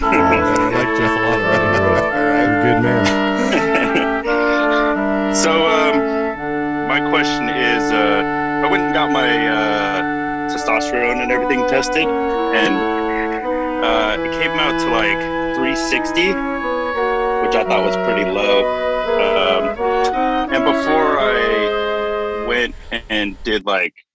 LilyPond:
<<
  \new Staff \with { instrumentName = "flute" } { \time 4/4 \tempo 4 = 85 a'8 b'8 cis''4 d''4 f''4 | e''2 d''4 e''4~ | e''4 fis''2.~ | fis''1~ |
fis''1 | gis''1 | fis''4 e''4 dis''4 e''4 | fis''4 e''8 dis''2~ dis''8 | }
  \new Staff \with { instrumentName = "oboe" } { \time 4/4 e'4 a'2. | ais'4 a'8 g'8 f'4 ais'4 | a'1~ | a'1 |
b'4 cis''2 b'4~ | b'2. cis''4~ | cis''4 ais'4 b'2 | cis''8 dis''8 cis''4 c''2 | }
  \new Staff \with { instrumentName = "clarinet" } { \time 4/4 cis'8 d'8 e'4 a4 d'4~ | d'4 cis'4 d'2 | cis'4 d'2.~ | d'1~ |
d'4 cis'8 e'4. dis'4 | e'1 | fis'2. gis'4 | fis'8 dis'8 e'8 fis'8 gis'2 | }
  \new Staff \with { instrumentName = "bassoon" } { \time 4/4 a,4 a4 f8 e8 d4 | g4 a4 ais8 a8 g4 | a4 d2.~ | d2. d'4 |
b4 ais4 a4 b4 | e2 e'8 dis'8 cis'8 b8 | ais4 fis4 b4 ais8 gis8 | ais8 c'8 cis'4 gis2 | }
>>